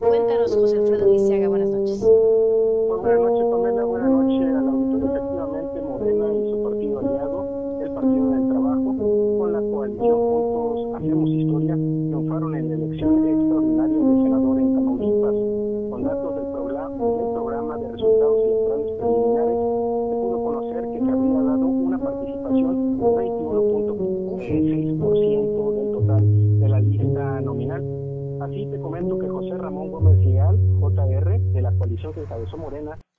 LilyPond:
\new Staff \with { instrumentName = "tuba" } { \time 4/4 \tempo 4 = 60 ais8 gis8 g4 a4 ais4 | c'4 cis'4 gis4 cis'4 | c'4 gis4 ais4 dis4~ | dis4 dis'4 c'4 gis4 |
cis'4 ais4 a4 ais4~ | ais4 c'4 cis'8 c'8 ais8 gis8 | fis8 dis8 gis4 gis,4 cis4~ | cis4 fis4 fis,2 | }